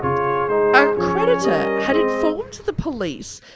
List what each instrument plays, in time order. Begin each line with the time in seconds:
0.00 tuba C#3, trombone F4, horn G#4, trumpet C#5
0.48 tuba G#3, trombone D#4, trumpet C5
0.96 tuba F3, trombone C#4, trumpet C#5
1.40 tuba G3, horn A#4, trumpet D#5
1.89 tuba G#3, trombone C4, horn G#4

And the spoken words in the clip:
a creditor had informed the police